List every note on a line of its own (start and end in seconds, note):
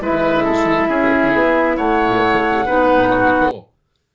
0.00 0.88 G#3
0.00 2.65 E4
0.00 0.44 B4
0.00 1.76 E5
0.44 0.87 A4
0.87 1.32 C#4
0.87 1.76 G#4
1.33 1.77 B3
1.76 2.66 A3
1.76 2.64 C#5
1.76 3.51 F#5
2.65 3.51 B3
2.65 3.51 D#4
2.65 3.08 B4
3.08 3.51 F#4